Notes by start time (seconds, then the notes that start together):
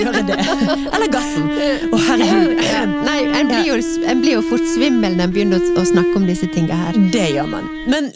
0.00 C#4
0.91 D4
1.80 E4
2.68 D4
3.55 E4
5.31 F4
6.19 D#4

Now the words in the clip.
gjøre det. Eller gassen. Å, herregud. Nei, en blir, jo, en blir jo fort svimmel når en begynner å, å snakke om disse tinga her. Det gjør man. Men